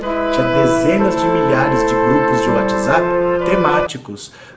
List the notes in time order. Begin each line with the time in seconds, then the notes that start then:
0.00 G#3 E4 B4 E5
0.50 E3
0.98 A3 A4 C5
2.45 G3
2.90 F3 F4
3.39 B4 D5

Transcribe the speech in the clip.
Tinha dezenas de milhares de grupos de WhatsApp temáticos,